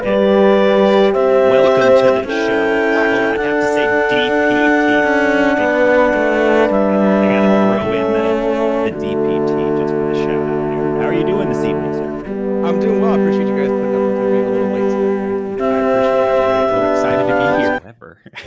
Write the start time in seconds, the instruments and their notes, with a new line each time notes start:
0.00 cello G3, horn G4 B4, clarinet D5
1.13 cello C4, horn C5, clarinet E5
2.24 cello C#4, horn E4 A4, clarinet G5
3.36 horn D4, cello D4, clarinet F#5
5.03 cello C#4
5.57 cello B3, horn B4
6.13 cello A3
6.69 cello G3, clarinet E5
7.80 cello A3, horn C#4 A4
8.33 clarinet D5
8.91 cello D3, horn A3 F#4
12.25 cello G3, horn B3 G4
15.56 horn C4, cello C4, clarinet E5
16.69 cello B3, horn D4
17.26 clarinet F5
17.53 clarinet G5